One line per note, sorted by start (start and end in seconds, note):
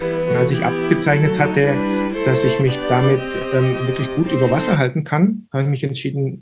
0.00 1.07 E3
0.00 0.25 G3
0.00 0.52 B3
0.00 0.26 E4
0.26 0.54 A3
0.26 0.53 F#4
0.52 1.06 B3
0.52 1.32 E4
0.52 1.05 G4
1.05 1.61 F#3
1.05 1.59 A3
1.05 1.58 A4
1.34 1.61 D#4
1.60 2.13 G3
1.60 2.13 D4
1.60 2.66 E4
1.60 2.12 B4
2.12 2.65 A3
2.12 2.65 A4
2.12 2.65 C5
2.65 3.18 B3
2.65 3.18 D4
2.65 4.50 G4
2.65 3.16 D5
3.16 3.71 C4
3.16 4.24 C4
3.16 4.22 D#5
3.71 4.24 C3
4.24 4.76 C4
4.24 4.76 D#4
4.24 4.76 C5
4.50 4.76 A4